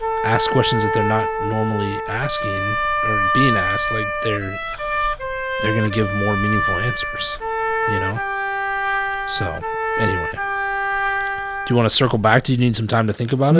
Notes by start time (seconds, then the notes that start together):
0.00 A4
2.21 D5
4.40 E5
4.78 D5
5.19 C5
5.89 D5
7.40 A4
8.14 G4
9.61 A4
10.35 G4